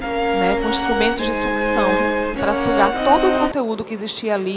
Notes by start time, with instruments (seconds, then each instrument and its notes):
0.00 cello A#3, viola C#4, violin A#4 F5
0.61 violin F#5
1.17 cello G#3, viola D#4, violin C5 G#5
2.33 viola C#4, violin C#5 F#5
2.39 cello A#3
2.92 cello C4, viola D#4, violin D#5